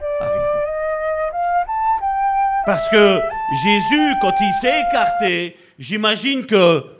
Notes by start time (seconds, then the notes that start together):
0.00 D5
0.64 D#5
1.31 F5
1.67 A5
2.00 G5
2.64 E5
3.29 A5
3.96 G5
4.62 F5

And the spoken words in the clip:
arriver. Parce que Jésus, quand il s'est écarté, j'imagine que